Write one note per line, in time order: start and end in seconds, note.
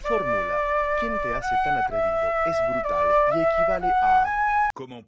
0.03 1.41 D5
1.41 1.88 F#5
1.90 2.84 E5
2.84 3.30 D5
3.30 3.78 E5
3.80 4.24 F#5
4.24 4.70 G#5